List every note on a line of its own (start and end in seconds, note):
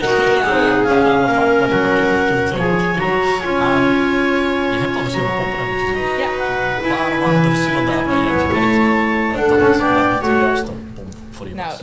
0.00 0.43 D#4
0.00 0.45 F#4
0.00 0.43 A#4
0.00 0.83 F#5
0.43 0.86 C4
0.43 0.87 D#4
0.43 1.27 G#4
0.83 1.27 C#4
0.83 2.57 C#4
0.83 1.68 F5
1.27 1.70 A#3
1.27 2.54 A#4
1.70 2.56 F#3
1.70 2.55 F#5
2.54 2.99 F3
2.54 2.95 G#4
2.54 5.95 C#5
2.54 2.99 G#5
2.95 3.43 F#3
2.95 3.38 F#4
2.95 3.39 A#5
3.39 5.13 C#4
3.39 5.11 F4
3.39 5.09 G#5
5.11 5.94 F#3
5.11 6.80 F#4
5.11 6.38 A#5
5.94 6.79 D#4
5.94 8.08 B4
6.38 6.81 F#5
6.80 9.35 E4
6.80 7.25 E4
6.80 8.52 G#5
7.25 7.65 E3
7.65 7.87 E4
7.88 8.06 D#4
8.06 8.27 C#4
8.06 9.37 C#5
8.28 8.49 B3
8.51 9.33 A3
8.51 9.36 A5
9.33 9.55 D4
9.33 10.20 D4
9.33 9.79 A4
9.33 9.78 F#5
9.60 9.79 C#4
9.79 10.21 B3
9.79 10.21 D5
9.79 10.22 G5
10.20 10.64 A3
10.20 10.63 F#4
10.20 10.64 C#5
10.20 10.64 F#5